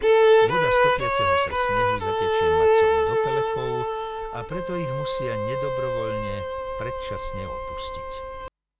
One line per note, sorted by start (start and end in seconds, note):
0.02 0.48 A4
0.48 0.98 B4
0.99 1.49 C#5
1.51 1.99 B4
1.99 4.49 A4
4.49 8.48 C5